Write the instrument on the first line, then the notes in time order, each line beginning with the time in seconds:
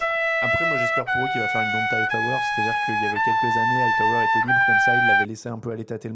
trumpet
0.00 E5
1.06 F#5
2.09 G#5
3.15 A5
4.47 G5